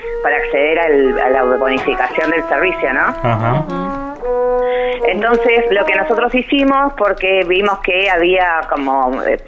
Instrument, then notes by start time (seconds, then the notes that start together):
trombone
0.00 A#4
1.04 G#4
1.83 F#4
2.11 E4
3.41 D#4
3.66 C#4
4.20 B3
4.98 A#3
5.13 G#3
5.22 A#3
5.76 D#4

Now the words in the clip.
para acceder a la bonificación del servicio, ¿no? Ajá. Entonces, lo que nosotros hicimos, porque vimos que había como